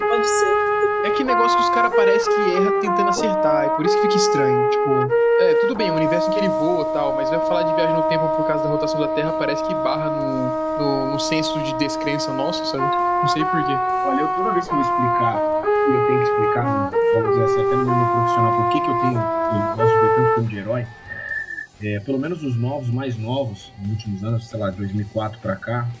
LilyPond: \new Staff \with { instrumentName = "trombone" } { \time 4/4 \tempo 4 = 94 gis'2 f'4 ais'8 gis'8 | g'8 f'8 dis'4 gis'2 | ais'4 dis'2.~ | dis'1~ |
dis'1 | f'4 fis'2 f'4 | dis'8 gis'4. cis'8 ais'8 g'4 | f'2 e'4 a'4 | }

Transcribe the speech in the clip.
Pode ser. É que negócio que os caras parece que erra tentando acertar, e por isso que fica estranho. Tipo, é, tudo bem, é um universo em que ele voa tal, mas vai falar de viagem no tempo por causa da rotação da Terra, parece que barra no, no, no senso de descrença nosso, sabe? Não sei porquê. Olha, eu toda vez que eu vou explicar, e eu tenho que explicar, vamos dizer assim, até no meu profissional, por que, que eu tenho. Eu gosto de ver tanto filme de herói. É, pelo menos os novos, mais novos, nos últimos anos, sei lá, 2004 para cá,